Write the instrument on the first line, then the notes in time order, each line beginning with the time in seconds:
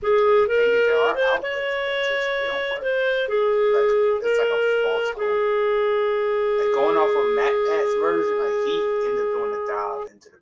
clarinet
0.02 G#4
0.47 A#4
1.15 C5
1.42 C#5
2.81 C5
3.28 G#4
4.21 A#4
5.16 G#4